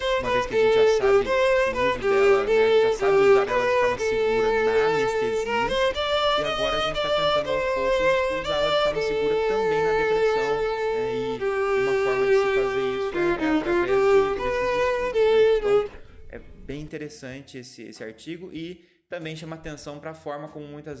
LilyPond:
\new Staff \with { instrumentName = "violin" } { \time 4/4 \tempo 4 = 121 c''8 b'8 a'4 g'8 c''4 b'8 | g'4 a'4 g'4 b'4 | a'2. ais'8 c''8 | d''4 dis''4 d''4 c''4~ |
c''4 d''4 a'2~ | a'2. g'4~ | g'2~ g'8 f'8 dis'8 f'8 | g'4 b'4. a'4 gis'8 | }